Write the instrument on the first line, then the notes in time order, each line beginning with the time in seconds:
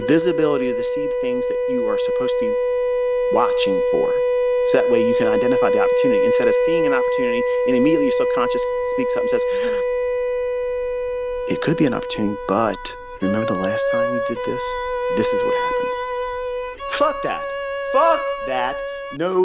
violin
0.00 B4
13.21 C#5
14.35 B4
16.78 C#5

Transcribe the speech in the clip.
visibility to see the things that you are supposed to be watching for. So that way you can identify the opportunity instead of seeing an opportunity and immediately your subconscious speaks up and says, It could be an opportunity, but remember the last time you did this? This is what happened. Fuck that. Fuck that. No,